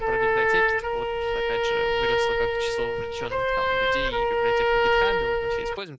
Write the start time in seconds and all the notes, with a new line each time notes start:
0.00 A4
0.82 A#4
3.30 C5
4.11 A#4